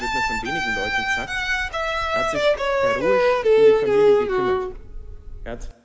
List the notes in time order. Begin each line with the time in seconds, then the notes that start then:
0.00 A5
0.45 G5
1.27 F#5
1.72 E5
2.34 D5
2.58 C#5
3.00 B4
3.43 A4
3.85 G#4
4.28 F#4